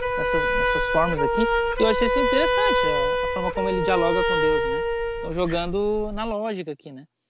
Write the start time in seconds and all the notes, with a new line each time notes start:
0.00 B4
1.16 A#4
1.76 B4
3.55 A#4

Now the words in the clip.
nessas, nessas formas aqui, e eu achei assim, interessante a, a forma como ele dialoga com Deus, né? Estão jogando na lógica aqui, né?